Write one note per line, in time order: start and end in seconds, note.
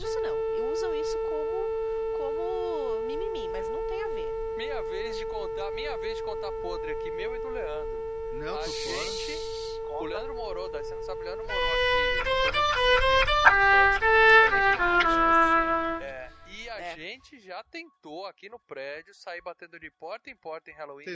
0.02 11.48 A4
11.48 12.23 B4
12.25 12.50 C5
12.52 12.75 D5
12.75 13.00 B4
13.00 13.25 C5
13.26 13.48 D5
13.48 13.98 G4
14.01 14.50 A4
14.50 14.75 G4
14.78 15.03 F4
15.03 16.03 E4